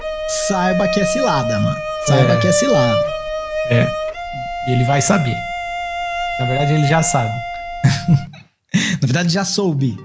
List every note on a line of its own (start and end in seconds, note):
0.00 2.05 D#5
2.05 3.07 D5
3.07 4.11 D#5
4.13 8.27 F5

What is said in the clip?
saiba que é cilada, mano. Saiba é. que é cilada. É. E ele vai saber. Na verdade, ele já sabe. Na verdade, já soube.